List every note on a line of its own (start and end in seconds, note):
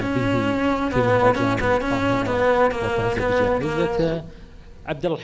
0.00 0.91 C#4
0.91 1.35 B3
1.35 1.57 C#4
1.61 1.81 B3
1.81 2.25 C#4
2.25 2.71 B3
2.71 3.16 A#3
3.19 3.61 B3
3.61 4.07 A#3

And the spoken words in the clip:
به في مهرجان القاهرة وفاز بجائزته. عبد الله